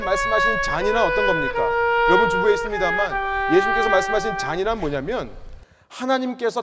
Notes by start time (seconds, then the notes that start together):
0.00 C#5
0.79 B4
1.53 A#4
2.71 G#4
3.09 G4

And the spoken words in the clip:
말씀하시는 잔이란 어떤 겁니까? 여러분 주부에 있습니다만 예수님께서 말씀하신 잔이란 뭐냐면 하나님께서